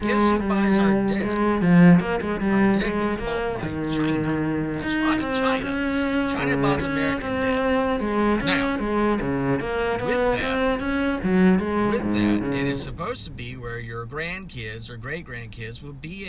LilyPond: \new Staff \with { instrumentName = "cello" } { \time 4/4 \tempo 4 = 150 gis4 g2 gis4 | f4 ais8 gis8 g4 gis4 | ais4 dis2. | dis'4 c'4 cis'2 |
cis4 cis'4 c'2 | gis4 cis'4 gis4 cis4 | ais4 b4 c'4 cis'4 | fis4 gis4 gis,4 cis4 | }